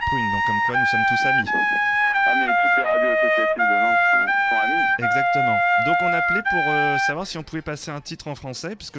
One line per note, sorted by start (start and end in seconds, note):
0.00 0.71 A#5
0.72 1.44 G5
1.45 2.14 G#5
2.14 2.47 G5
2.47 2.83 F5
2.84 3.56 D#5
3.58 4.26 F5
4.26 4.98 G5
5.01 6.44 F5
6.44 7.16 G5